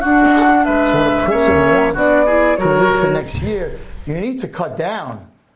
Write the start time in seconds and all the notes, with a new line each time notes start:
0.00 D4 F#4 F#5
0.64 G#3 B4 E5
1.29 A#3 C#4 C#5
1.93 B3 D4 F#4 D5
2.25 E4 G#4
2.56 F#3 F#4 A#4 C#5